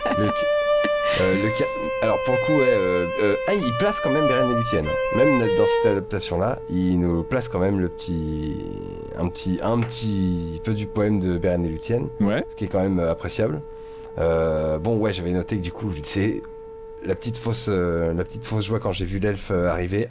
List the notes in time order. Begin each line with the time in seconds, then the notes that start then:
0.00 D5
1.18 C5
3.59 D5
4.84 C5
5.42 A#4
5.99 A4